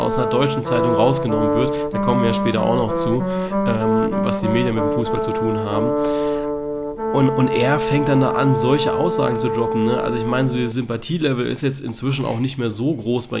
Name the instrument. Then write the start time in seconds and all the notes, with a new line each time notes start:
bassoon
0.00 A3
0.64 E3
1.26 D3
1.91 G3
2.55 F#3
2.85 E3
3.18 F#3
3.49 G3
3.78 A3
4.10 G3
4.40 F#3
4.75 D3
5.03 A3
5.68 D3
6.96 A3